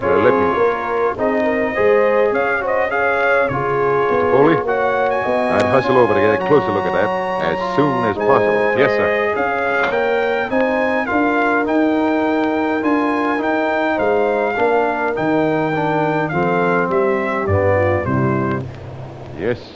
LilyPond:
<<
  \new Staff \with { instrumentName = "trumpet" } { \time 4/4 \tempo 4 = 103 cis''2 dis''2 | f''8 dis''8 f''4 cis''2 | fis''8. gis''2~ gis''16 ais''4~ | ais''2 gis''4 dis''4 |
f''4 g''4 gis''4 f''4 | g''2 gis''4 g''4 | f''2 g''2 | f''4 e''4 d''4 c''4 | }
  \new Staff \with { instrumentName = "horn" } { \time 4/4 gis'4 ais'4 gis'8 ais'8 c''4 | cis''8 c''8 cis''4 gis'2 | cis''4 dis''4 cis''2~ | cis''2 c''2 |
cis''2 c''4 ais'4~ | ais'1 | c''4 ais'2. | a'4 g'4. f'8 e'4 | }
  \new Staff \with { instrumentName = "trombone" } { \time 4/4 f'2 dis'4 gis'4~ | gis'8 fis'8 gis'4 f'2 | fis'2 f'4 fis'4~ | fis'4 f'4 dis'4 gis'4~ |
gis'4 ais'4 dis'4 f'4 | dis'2 f'4 dis'4~ | dis'4 d'4 dis'4 d'4 | c'2 b4 g4 | }
  \new Staff \with { instrumentName = "tuba" } { \time 4/4 cis'8 c'8 ais4 c'4 gis4 | cis'2 cis4 b4 | ais4 b4 cis'4 fis4~ | fis2 gis2 |
cis'4 ais4 c'4 d'4 | dis'2 d'4 dis'4 | gis4 ais4 dis2 | f4 g4 g,4 c4 | }
>>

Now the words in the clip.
Uh, let me look. Mr. Foley, I'd hustle over to get a closer look at that as soon as possible. Yes, sir. Yes,